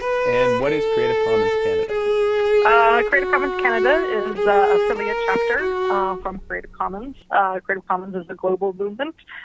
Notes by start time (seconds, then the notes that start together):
0.00 B4
0.65 A4
1.88 G#4
3.12 F#4
4.36 G#4
4.95 A#4
5.59 F#4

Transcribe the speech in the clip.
And what is Creative Commons Canada? Uh, Creative Commons Canada is an uh, affiliate chapter uh, from Creative Commons. Uh, Creative Commons is a global movement